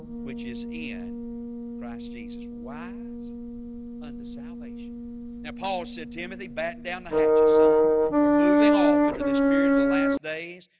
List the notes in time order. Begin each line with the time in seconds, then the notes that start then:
0.00 A#3
7.10 D#3
8.10 D4
9.18 C#4